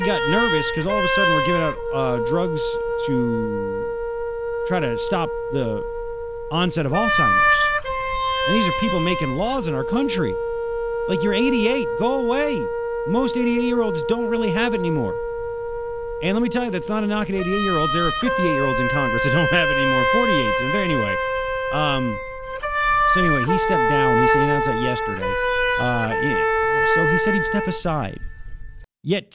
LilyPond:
\new Staff \with { instrumentName = "oboe" } { \time 4/4 \tempo 4 = 69 ais'4 c''4 ais'2~ | ais'1 | d''4 c''2 ais'4~ | ais'1~ |
ais'1 | dis''4 c''2.~ | c''2 d''4 a'4~ | a'4 b'4 a'2 | }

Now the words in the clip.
got nervous because all of a sudden we're giving out uh, drugs to try to stop the onset of Alzheimer's. And these are people making laws in our country. Like you're 88, go away. Most 88 year olds don't really have it anymore. And let me tell you, that's not a knock at 88 year olds. There are 58 year olds in Congress that don't have it anymore, 48s. And there anyway. Um, so anyway, he stepped down. He announced that yesterday. Uh, so he said he'd step aside, yet